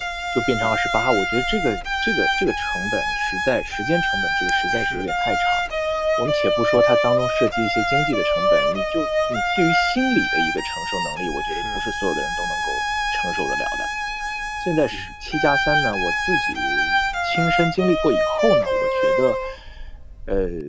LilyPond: \new Staff \with { instrumentName = "violin" } { \time 4/4 \tempo 4 = 98 f''2. g''4 | gis''2 g''2~ | g''16 f''4 dis''4 d''4. dis''16~ | dis''16 f''4 d''4 dis''4 f''8.~ |
f''16 g''4 ais''4 gis''4.~ gis''16~ | gis''1~ | gis''4 g''4 gis''4 g''4 | f''4 dis''4 d''8 c''4. | }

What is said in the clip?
就变成二十八。我觉得这个这个这个成本实在时间成本，这个实在是有点太长。我们且不说它当中涉及一些经济的成本，你就你对于心理的一个承受能力，我觉得不是所有的人都能够承受得了的。现在是七加三呢，我自己亲身经历过以后呢，我觉得，呃